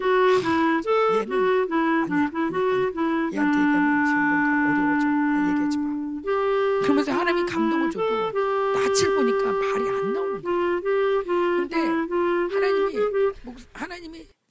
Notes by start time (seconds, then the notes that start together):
0.00 F#4
0.41 E4
0.83 A4
1.27 F#4
1.67 E4
2.07 D4
2.31 E4
2.50 F#4
2.92 E4
3.32 D4
6.24 G4
7.09 F4
7.50 E4
7.95 A4
8.32 G4
10.42 F4
10.82 G4
11.24 F4
11.69 E4
12.07 F4
12.49 G4
12.92 G#4
13.11 G4